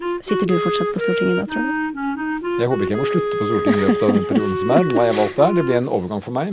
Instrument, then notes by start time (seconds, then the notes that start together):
clarinet
0.00 F4
0.26 F#4
0.46 G#4
0.97 A#4
1.46 D#4
1.93 C#4
2.15 D#4
2.40 F4
2.67 F#4
2.90 G#4
4.35 F#4
5.34 F4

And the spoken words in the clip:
Sitter du fortsatt på Stortinget da, tror du? Jeg håper ikke jeg må slutte på Stortinget i løpet av den perioden som er. Nå er jeg valgt der. Det blir en overgang for meg.